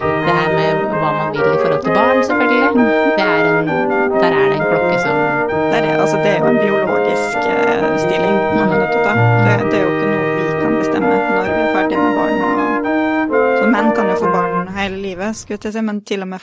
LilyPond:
<<
  \new Staff \with { instrumentName = "trumpet" } { \time 4/4 \tempo 4 = 131 dis''2 c''4 ais'8 gis'8 | dis''4 f''4 g''4 f''4 | g''8 f''8 dis''4 f''2 | g''2 dis''4 f''4~ |
f''4 g''2 f''4~ | f''4 dis''2. | f''4 g''4 ais''4. gis''8 | g''4 f''4 d''4 c''4 | }
  \new Staff \with { instrumentName = "horn" } { \time 4/4 ais'2 gis'4 cis''4 | c''4 ais'2 gis'4 | g'2 c''4 ais'4~ | ais'2. c''4 |
ais'1~ | ais'1~ | ais'1~ | ais'4 c''4 ais'2 | }
  \new Staff \with { instrumentName = "trombone" } { \time 4/4 g'8 f'8 dis'2 g'4 | gis'4 f'4 dis'2 | d'4 dis'2 d'4 | dis'1 |
d'4 dis'2. | d'4 g'2. | d'4 dis'4 f'8 dis'8 f'4 | dis'4 c'4 d'8 dis'8 f'4 | }
  \new Staff \with { instrumentName = "tuba" } { \time 4/4 dis8 f8 g4 gis4 ais4 | c'4 d'4 dis'2 | b4 c'8 g8 gis8 f8 ais4 | dis2 g4 gis4 |
ais4 dis8 f8 g8 dis8 ais4 | ais,4 dis2 dis'4 | ais4 dis'4 d'2 | dis'4 a4 ais4 f4 | }
>>